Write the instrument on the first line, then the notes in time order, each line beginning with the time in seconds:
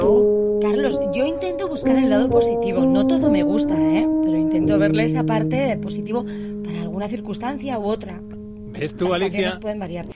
tuba
0.00 G#3
0.89 C#4
1.83 C4
2.30 A#3
2.75 C4
3.22 D4
3.69 D#4
4.63 D#3
5.52 G#3